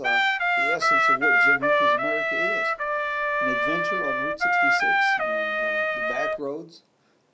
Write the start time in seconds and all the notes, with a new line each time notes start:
0.03 G5
0.39 F5
0.80 E5
1.20 F5
1.61 D5
1.98 E5
2.79 D5
4.40 F5
4.79 G5
5.19 D#5